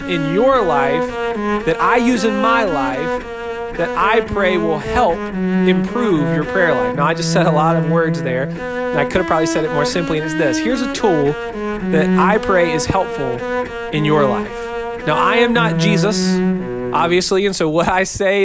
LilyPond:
\new Staff \with { instrumentName = "cello" } { \time 4/4 \tempo 4 = 112 cis'4 b4 ais8 gis8 ais4 | c'4 cis'8 b8 ais4 b8 a8 | gis4 a8 gis8 fis4 gis8 e8 | b4 e2. |
b4 e'4 b8 cis'8 dis'4 | cis'8 b8 ais8 gis8 fis4 b4 | ais4 b8 ais8 gis4 ais4 | b4 e4 fis4 b,4 | }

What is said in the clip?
in your life, that I use in my life, that I pray will help improve your prayer life. Now, I just said a lot of words there, and I could have probably said it more simply, and it's this here's a tool that I pray is helpful in your life. Now, I am not Jesus, obviously, and so what I say